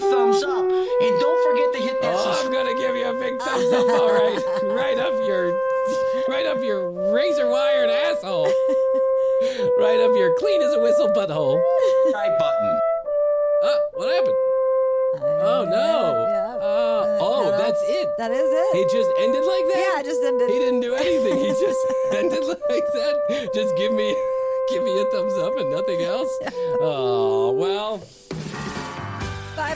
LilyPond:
\new Staff \with { instrumentName = "horn" } { \time 4/4 \tempo 4 = 69 g'8 fis'8 b'4 c''2 | b'4 c''2. | d''4. c''4. b'4 | d''4 c''4 e''4 d''4 |
c''4. d''8 e''4 d''4~ | d''4 c''2 b'4 | c''2 d''4 c''4~ | c''2~ c''8 b'8 g'4 | }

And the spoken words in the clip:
thumbs up. And don't forget to hit that Oh, I'm gonna give you a big thumbs up. All right, right up your, right up your razor wired asshole. Right up your clean as a whistle butthole. Try button. Ah, what happened? oh no! Yeah. Uh, Uh, oh, cut that's off. it. That is it. It just ended like that. Yeah, it just ended. He didn't do anything. He just ended like that. Just give me, give me a thumbs up and nothing else. Oh well. Bye